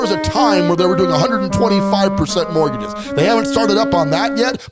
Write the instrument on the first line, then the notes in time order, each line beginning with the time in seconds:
bassoon
0.01 D#4
0.35 D4
0.76 C4
1.48 G3
2.28 G#3
3.04 C#4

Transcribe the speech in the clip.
was a time where they were doing 125% mortgages. They haven't started up on that yet,